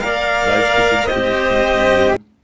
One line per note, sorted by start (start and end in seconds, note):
0.00 1.10 A#3
0.00 1.07 A#4
0.00 1.06 D5
0.00 1.06 F5
1.06 2.17 C4
1.06 2.17 G4
1.06 2.13 C5
1.06 2.13 D#5